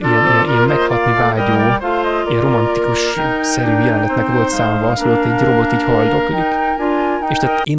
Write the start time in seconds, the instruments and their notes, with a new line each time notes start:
0.00 bassoon D4, clarinet F4, oboe A4, flute D5
0.21 bassoon C4
0.47 bassoon A#3, oboe A#4
0.67 oboe C5, flute D#5
0.89 oboe D5, flute F5
1.15 bassoon A3
1.35 bassoon G3, clarinet A#4, oboe D#5, flute G5
1.58 oboe D5
1.79 bassoon A3, clarinet F4, oboe C5, flute F5
2.03 flute D#5
2.24 bassoon A#3, oboe A#4, flute D5
3.14 clarinet D#4, bassoon D#4, flute G5
3.62 bassoon D4
4.07 bassoon C4, oboe C5
4.50 bassoon G#3, flute F5
4.96 bassoon A#3, clarinet D4, oboe A#4
6.29 bassoon D#4, clarinet D#4, flute G5
6.76 bassoon D4, clarinet F4, flute G#5
7.20 bassoon D#4, clarinet D#4, flute G5
7.44 clarinet A#4, oboe D#5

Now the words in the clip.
ilyen, ilyen, ilyen meghatni vágyó, ilyen romantikus szerű jelenetnek volt számva az, hogy ott egy robot így haldoklik. És tehát én